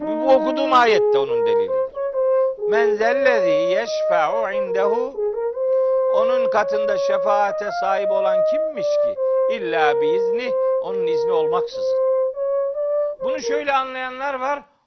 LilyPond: \new Staff \with { instrumentName = "horn" } { \time 4/4 \tempo 4 = 141 dis'2 gis'4 ais'4 | c''8 cis''8 c''4 gis'4 cis''4~ | cis''4 dis''4 cis''8 c''8 ais'4 | gis'8 ais'8 c''2~ c''8 cis''8~ |
cis''4. dis''8 f''8 dis''4.~ | dis''8 d''4 c''4 ais'4.~ | ais'8 c''4 ais'2 c''8~ | c''4 cis''4 d''4 c''8 ais'8 | }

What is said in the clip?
Bu okuduğum ayette onun delilidir. Men zellezî yeşfe'u indehu onun katında şefaate sahip olan kimmiş ki? İlla bir izni, onun izni olmaksızın. Bunu şöyle anlayanlar var.